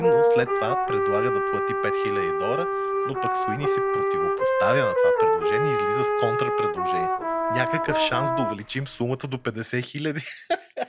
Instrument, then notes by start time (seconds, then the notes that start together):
trombone
0.00 A#3
0.46 G4
0.68 F#4
0.88 G4
3.14 F#4
3.62 G4
4.39 C5
4.95 B4
5.17 A4
5.40 G#4
6.75 F#4
7.20 E4
7.89 D#4
8.11 E4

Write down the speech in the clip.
но след това предлага да плати 5000 долара, но пък Суини се противопоставя на това предложение и излиза с контрапредложение. Някакъв шанс да увеличим сумата до 50 хиляди.